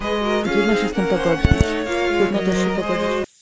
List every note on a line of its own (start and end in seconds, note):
0.00 0.45 G#3
0.00 0.20 G#4
0.00 0.21 B4
0.00 0.44 D#5
0.20 0.44 F#4
0.20 0.46 A#4
0.44 0.68 C#4
0.44 0.67 F4
0.44 0.94 G#4
0.44 0.90 F5
0.70 0.92 C4
0.70 0.93 D#4
0.92 1.39 A#3
0.92 1.62 C#4
0.92 1.16 A#4
0.92 1.85 F#5
1.16 1.37 C5
1.37 1.86 A3
1.37 2.53 C#5
1.62 1.86 D#4
1.85 2.09 A#3
1.85 2.33 F4
1.85 2.31 F5
2.09 2.32 G#3
2.33 2.76 F#3
2.33 2.79 A#4
2.33 3.24 D#5
2.53 2.65 C5
2.67 2.79 A#4
2.76 3.23 G#3
2.76 3.02 G#4
2.83 3.24 C5
3.04 3.24 F#4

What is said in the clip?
I trudno się z tym pogodzić. Trudno też się pogodzić